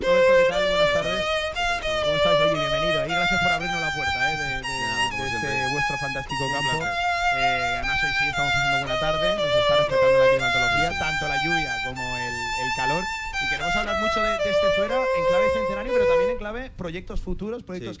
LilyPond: \new Staff \with { instrumentName = "violin" } { \time 4/4 \tempo 4 = 117 c''4 d''4 dis''4 f''8 dis''8 | d''4 dis''4 f''4 g''4~ | g''4 ais''4 gis''2~ | gis''16 ais''4 f''2 g''8.~ |
g''16 f''4 dis''4 d''4 c''8.~ | c''16 f''4 g''2 a''8.~ | a''2 g''8 f''8 e''4 | d''4 c''2 b'4 | }